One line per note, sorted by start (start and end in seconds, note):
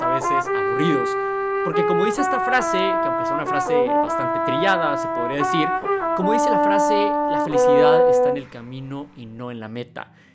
0.00 0.21 E4
0.23 0.44 F4
0.46 1.72 G4
1.72 2.15 G#4
2.17 2.59 F#4
2.59 3.45 E4
3.46 3.66 F#4
3.66 3.85 B3
3.85 4.06 D4
4.06 5.35 E4
5.39 5.82 F#4
5.84 6.01 G4
6.01 6.21 E4
6.21 7.50 D4
7.52 8.38 B3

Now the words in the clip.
a veces aburridos. Porque como dice esta frase, que aunque es una frase bastante trillada, se podría decir, como dice la frase, la felicidad está en el camino y no en la meta.